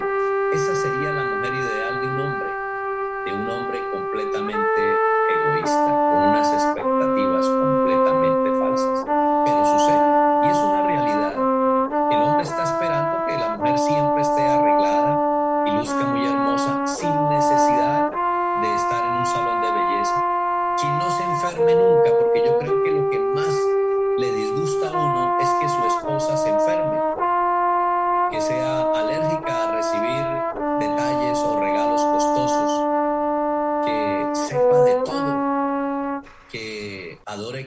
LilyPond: \new Staff \with { instrumentName = "trombone" } { \time 4/4 \tempo 4 = 53 g'1 | a'4 d'4 c'2 | d'2 c'8 d'8 e'4 | d'2 cis'4 d'4 |
f'2. ais4 | g'2 f'4 dis'4 | f'4 dis'4 e'4 d'4~ | d'2~ d'8 b8 cis'4 | }